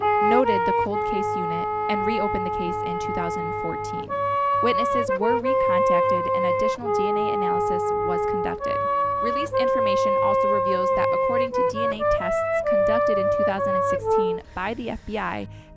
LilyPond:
\new Staff \with { instrumentName = "saxophone" } { \time 4/4 \tempo 4 = 133 gis'4 ais'4 gis'2~ | gis'1~ | gis'4 cis''2~ cis''16 c''16 ais'8 | c''2. gis'4~ |
gis'2. cis''4~ | cis''4 c''2.~ | c''4. b'8 cis''8 d''8 e''4 | d''2 cis''4 a'4 | }